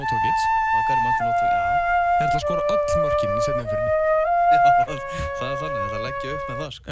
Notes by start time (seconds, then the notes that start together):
0.00 A5
1.19 F5
2.41 D5
3.64 D#5
4.24 F5
4.86 C#5